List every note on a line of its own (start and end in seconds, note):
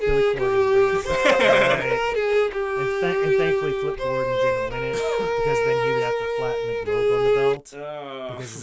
0.00 0.36 G#4
0.38 1.04 G4
1.04 1.77 C5
1.80 2.15 A#4
2.15 2.51 G#4
2.52 3.97 G4
3.98 4.70 C5
4.70 6.85 A#4
6.85 7.57 G#4